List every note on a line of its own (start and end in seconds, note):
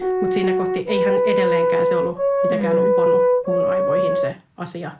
0.00 0.85 F#4
0.85 2.15 B4
2.15 2.59 C#5
2.60 3.44 B4
3.44 4.31 C#5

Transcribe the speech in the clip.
Mutta siinä kohti eihän edelleenkään se ollut mitenkään mm. uponnut mun aivoihin se asia.